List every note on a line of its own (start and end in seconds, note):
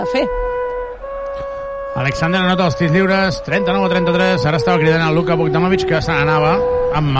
0.00 0.98 B4
1.00 3.48 C#5
3.48 4.48 B4
4.50 5.00 A#4
5.00 6.00 F#4
6.03 6.98 B4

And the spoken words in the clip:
de fer. Alexander anota els tirs lliures, 39 a 33. Ara estava cridant el Luka Bogdanovic, que se n'anava amb